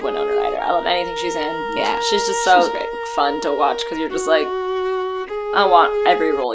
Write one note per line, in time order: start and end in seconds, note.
0.00 0.58 G#4
0.58 4.09 A#4
4.09 5.27 F#4
5.28 6.44 G#4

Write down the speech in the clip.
Winona Ryder. I love anything she's in. Yeah. She's just so She's fun to watch because you're just like, I want every role